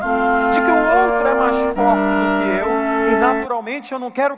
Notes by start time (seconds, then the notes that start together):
0.00 A3 C4 F4 F5
0.87 A#3 D5
1.30 C4
1.75 G3 D4 A#4 E5
2.59 A3 C#4 A4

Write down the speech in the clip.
de que o outro é mais forte do que eu, e naturalmente eu não quero